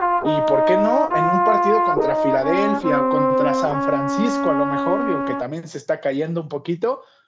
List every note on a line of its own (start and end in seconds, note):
0.00 0.22 F4
0.24 1.09 D#4
1.09 1.96 F4
1.98 2.41 D#4
2.41 2.82 C#4
2.82 3.69 C4
3.71 5.43 C#4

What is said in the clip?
y por qué no en un partido contra Filadelfia o contra San Francisco a lo mejor, digo que también se está cayendo un poquito,